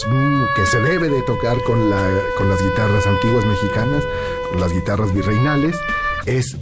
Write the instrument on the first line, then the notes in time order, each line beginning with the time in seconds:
oboe
0.00 C#5
1.07 B4
5.15 C#5
5.70 D5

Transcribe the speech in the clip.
mm, que se debe de tocar con, la, con las guitarras antiguas mexicanas, con las guitarras virreinales, es